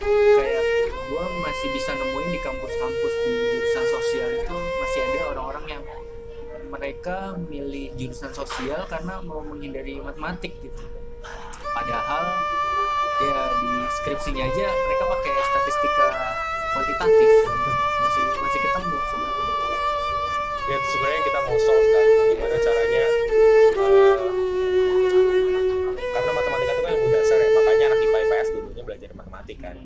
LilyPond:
\new Staff \with { instrumentName = "viola" } { \time 4/4 \tempo 4 = 67 gis'8 ais'8 c''2 ais'4~ | ais'4 c''4 ais'2~ | ais'1~ | ais'4 d''2. |
c''4 cis''8 d''8 e''4 a'8 d''8~ | d''8 cis''8 d''2 cis''4 | a'4 ais'4 a'8 g'8 fis'4~ | fis'4 b'4 a'2 | }